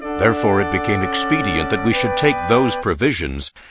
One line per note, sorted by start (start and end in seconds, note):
0.00 0.96 D4
0.00 1.88 A4
0.00 2.81 D5
0.00 1.90 F#5
0.97 1.91 C#4
1.90 2.84 B3
1.90 2.84 B4
1.90 2.83 G5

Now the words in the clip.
Therefore it became expedient that we should take those provisions,